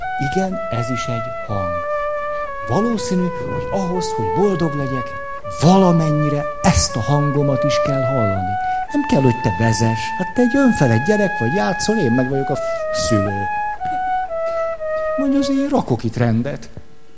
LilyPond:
\new Staff \with { instrumentName = "flute" } { \time 4/4 \tempo 4 = 122 fis''4 e''2 d''4~ | d''4 cis''4 b'2 | a'4 cis''2 d''4~ | d''2 cis''4 d''4 |
e''4 fis''4 a''2~ | a''4 gis''2.~ | gis''4 fis''8 e''8 dis''4 gis''4 | fis''4 e''4 dis''4 cis''4 | }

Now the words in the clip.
igen, ez is egy hang. Valószínű, hogy ahhoz, hogy boldog legyek, valamennyire ezt a hangomat is kell hallani. Nem kell, hogy te vezes. Hát te egy önfelett gyerek vagy, játszol, én meg vagyok a szülő. Mondja, az én rakok itt rendet.